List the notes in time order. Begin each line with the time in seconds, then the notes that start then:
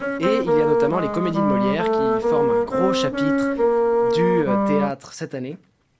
0.00 C#4
0.21 C4
0.46 A#3
0.90 G#3
1.33 G3
1.77 A3
2.21 A#3
2.70 C4
3.11 C#4
3.57 A#3
4.45 G3